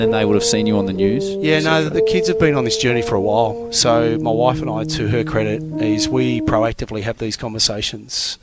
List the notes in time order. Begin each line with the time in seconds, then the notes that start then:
0.00 A#3
0.95 G3
1.92 A3
2.86 A#3
3.81 D#3
5.71 D#4